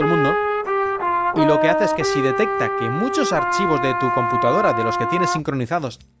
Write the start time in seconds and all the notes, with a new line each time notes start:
0.00 G#4
0.66 G4
1.00 F4
1.37 D#4
2.00 G4
3.37 F4